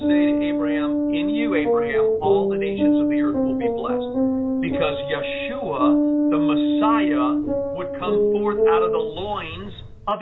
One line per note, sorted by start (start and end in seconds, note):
0.00 1.64 D4
1.64 1.91 A#3
1.91 2.19 A3
2.23 2.77 G3
2.77 3.33 D4
3.33 3.60 C4
3.60 3.87 A#3
3.87 4.14 B3
4.14 4.69 C4
4.70 5.77 C#4
5.77 7.42 D4
7.46 8.01 C#4
8.05 8.56 G#3
8.56 9.11 A3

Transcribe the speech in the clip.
say to Abraham, in you, Abraham, all the nations of the earth will be blessed? Because Yeshua, the Messiah, would come forth out of the loins of